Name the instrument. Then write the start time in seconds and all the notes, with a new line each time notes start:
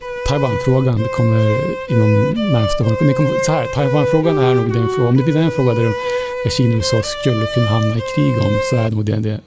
violin
0.01 B4
0.97 C5
1.87 B4
2.35 D5
2.83 C5
3.76 B4
4.23 G4
4.69 F#4
5.15 B4
6.79 C5
7.02 D5
7.97 C5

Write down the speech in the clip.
Taiwan-frågan kommer inom närmsta åren. Så här, Taiwan-frågan är nog den frågan, om det finns en fråga där, där Kina och USA skulle kunna hamna i krig om så är nog det, det